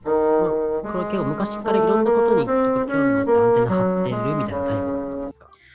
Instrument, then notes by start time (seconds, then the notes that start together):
bassoon
0.05 D#3
0.82 G#3
1.63 A3
2.04 A#3
2.46 C4
2.87 C#4
3.25 A#3
3.68 F#3
4.10 G#3
4.49 C#3